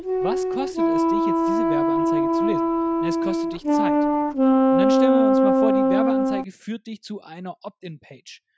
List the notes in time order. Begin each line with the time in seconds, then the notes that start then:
0.00 F#4
0.71 E4
3.61 D4
4.32 C4